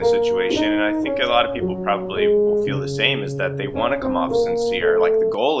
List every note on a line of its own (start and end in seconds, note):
0.00 0.54 A#3
0.55 1.04 D#4
1.04 1.58 C#4
1.60 2.14 F#3
2.15 2.66 G#3
2.66 3.73 C#3
3.74 4.01 C#4
4.02 4.29 C4
4.29 4.81 A#3
4.81 5.34 A3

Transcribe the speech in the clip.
a situation, and I think a lot of people probably will feel the same, is that they want to come off sincere. Like the goal